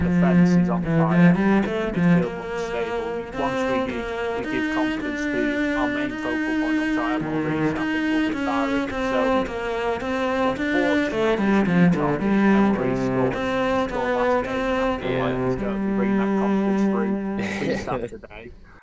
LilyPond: \new Staff \with { instrumentName = "cello" } { \time 4/4 \tempo 4 = 108 f4. e8 f8 g8 a8 f8 | ais2 c'4 ais4 | dis'4 d'2 dis'4~ | dis'4 dis4 dis'4 cis'4 |
c'4 ais4 c'4 d'4 | a8 g8 f8 d8 g4 c4 | c'4 b4 c'4 c4 | g1 | }